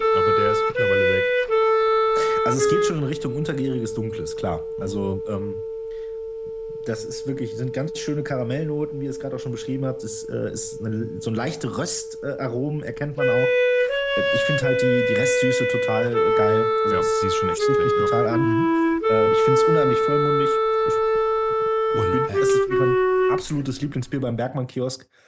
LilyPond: \new Staff \with { instrumentName = "clarinet" } { \time 4/4 \tempo 4 = 82 a'4 b'4 a'4. gis'8 | a'1~ | a'1~ | a'1~ |
a'2 b'4 cis''4 | b'2 a'2 | gis'4 e'4 a'2~ | a'2~ a'8 g'8 fis'4 | }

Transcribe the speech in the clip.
aber der ist mittlerweile weg. Also es geht schon in Richtung untergäriges Dunkles, klar. Also ähm, das ist wirklich, sind ganz schöne Karamellnoten, wie ihr es gerade auch schon beschrieben habt. Das äh, ist eine, so ein leichte Röstaromen, erkennt man auch. Äh, ich finde halt die, die Restsüße total geil. Also ja, die ist schon extrem. mich ja. total an. Mhm. Äh, ich finde es unheimlich vollmundig. Ich bin, das ist wirklich mein absolutes Lieblingsbier beim Bergmann-Kiosk.